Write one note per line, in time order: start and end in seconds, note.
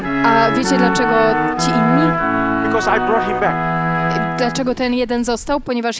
0.00 0.61 C#3
0.00 0.46 C#4
0.00 0.62 G#4
0.00 0.63 E5
0.48 0.63 E4
0.61 0.92 F#3
0.61 0.94 C#4
0.61 1.56 F#4
0.61 1.55 A4
0.94 1.56 D#3
0.94 2.17 B3
1.55 2.18 E3
1.55 2.79 E4
1.55 2.17 G#4
2.18 2.80 A2
2.18 2.80 C#4
2.18 3.41 F#4
2.80 3.42 B2
2.80 4.66 B3
2.80 3.42 D#4
3.42 4.66 E3
3.42 4.67 E4
3.42 4.66 G#4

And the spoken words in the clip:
A wiecie dlaczego ci inni? Because I brought him back. Dlaczego ten jeden został? Ponieważ